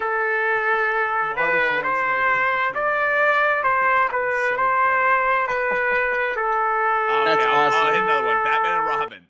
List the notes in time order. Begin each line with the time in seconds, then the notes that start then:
0.00 A4
1.36 B4
1.83 C5
2.74 D5
3.63 C5
4.12 B4
4.56 C5
5.47 B4
6.36 A4